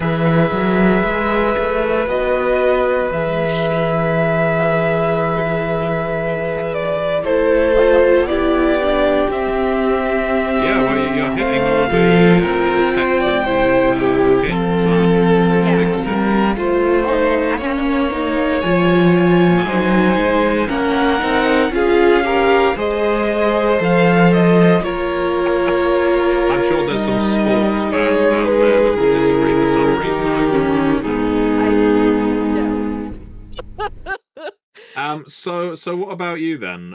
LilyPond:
<<
  \new Staff \with { instrumentName = "violin" } { \time 4/4 \tempo 4 = 58 e''2 dis''4 e''4~ | e''2~ e''8 d''8 c''4 | d''4 e''2 f''4 | g''2 f''2~ |
f''2 gis''2 | fis''4 f''4 dis''4 f''8 dis''8 | cis''2 dis''4 cis''8 b'8 | ais'2 gis'2 | }
  \new Staff \with { instrumentName = "violin" } { \time 4/4 b'1~ | b'2. a'4 | g'2. c''8 a'8 | ais'8 c''16 d''16 c''8 g'8 a'4. ais'8 |
c''4 cis''2 c''4 | ais'4 gis'8 ais'8 c''2 | ais'2. gis'4~ | gis'4 g'4 dis'2 | }
  \new Staff \with { instrumentName = "viola" } { \time 4/4 gis'2 fis'4 gis'4~ | gis'2. e'8 f'8 | e'8 d'8 c'2~ c'8 f'8~ | f'4 e'4 c'2 |
f'8 dis'8 cis'8 dis'8 f'4 dis'4 | cis'8 dis'8 f'8 g'8 gis'4 a'4 | f'2 dis'2 | e'4 dis'8 cis'8 b2 | }
  \new Staff \with { instrumentName = "cello" } { \time 4/4 e8 fis8 gis8 a8 b4 e4~ | e2. a4 | b4 c'2 a8 f8 | c'4 c4 f4. g8 |
a4 ais4 f4 fis8 gis8 | ais8 c'8 cis'4 gis4 f4 | ais2 g4 gis4 | cis4 dis4 gis,2 | }
>>